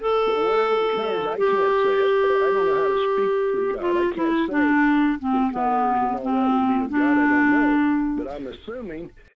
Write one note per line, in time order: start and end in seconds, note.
0.00 1.37 A4
1.37 3.79 G4
3.79 4.13 F4
4.14 4.48 E4
4.49 5.18 D4
5.19 5.51 C4
5.51 6.20 B3
6.21 6.89 C4
6.89 8.27 D4